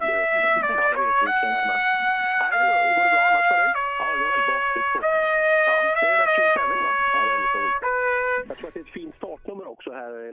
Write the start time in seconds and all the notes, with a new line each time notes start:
0.00 E5
0.62 D5
0.95 C#5
1.26 F#5
2.51 F5
3.74 C#5
5.01 D#5
5.95 E5
6.26 D#5
6.56 C#5
7.82 B4